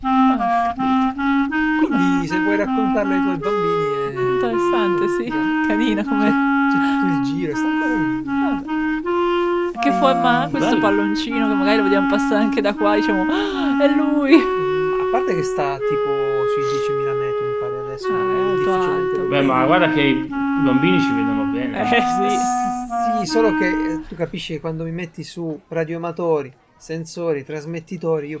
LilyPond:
\new Staff \with { instrumentName = "clarinet" } { \time 4/4 \tempo 4 = 80 c'8 ais8 c'8 cis'8 dis'8 cis'8 dis'8 c'8 | cis'8 gis'4 fis'8 f'4 dis'4 | cis'2 dis'4 cis'8 dis'8 | f'4 ais4 dis'4 cis'4~ |
cis'4 dis'4 cis'4 fis'4~ | fis'4 gis'2. | fis'2 dis'4 cis'4~ | cis'4 b4. ais8 dis'4 | }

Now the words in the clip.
Ah, capito. Quindi se vuoi raccontarlo ai tuoi bambini è... Interessante, è- sì. Carina come... C'è tutto il giro, sta ancora in giro. Vabbè. Che E- forma ha questo bello. palloncino che magari lo vediamo passare anche da qua, diciamo, "Ah, è lui! Mm, a parte che sta tipo sui 10.000 metri, mi pare adesso. Ah, è alto, difficilmente alto. Beh, ma guarda che i bambini ci vedono bene. Eh sì. Sì, solo che eh, tu capisci che quando mi metti su radioamatori, sensori, trasmettitori, io